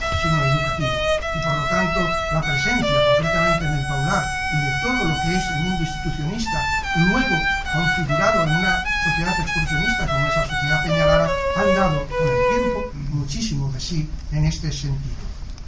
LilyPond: \new Staff \with { instrumentName = "violin" } { \time 4/4 \tempo 4 = 149 e''2 dis''4 e''4~ | e''2 fis''4 d''4 | e''4 fis''2.~ | fis''1 |
a''4 g''2 fis''4 | e''4 fis''4 gis''4 a''8 gis''8 | fis''4 e''4 fis''4 d''4 | cis''2 b'2 | }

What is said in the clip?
sino educativo y por lo tanto la presencia concretamente en el Paular y de todo lo que es el mundo institucionista, luego configurado en una sociedad excursionista como esa sociedad Peñalara, han dado con el tiempo muchísimo de sí en este sentido.